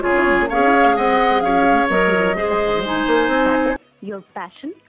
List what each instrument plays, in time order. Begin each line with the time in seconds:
0.00 bassoon C#3, clarinet F4, oboe G#4, flute C#5
0.49 bassoon C#4, clarinet G#4, oboe C#5, flute F5
0.96 bassoon C4, oboe D#5, flute F#5
1.40 bassoon C#4, oboe C#5, flute F5
1.89 bassoon F#3, clarinet A#4, flute D#5
2.35 bassoon G#3, clarinet G#4, oboe C5
2.85 clarinet D#4, flute G#5
3.06 bassoon A#3
3.27 bassoon C4